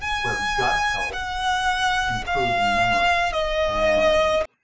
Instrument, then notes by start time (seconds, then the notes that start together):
violin
0.00 G#5
1.13 F#5
2.26 F5
3.32 D#5